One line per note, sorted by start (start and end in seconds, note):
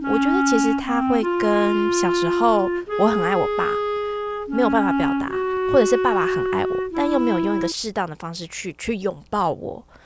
0.00 0.81 C#4
0.83 1.21 C4
1.21 2.83 F4
2.86 4.47 G#4
4.47 5.28 C#4
5.28 6.90 F#4
6.91 7.72 E4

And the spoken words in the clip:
我觉得其实他会跟小时候我很爱我爸。没有办法表达，或者是爸爸很爱我，但又没有用一个适当的方式去去拥抱我。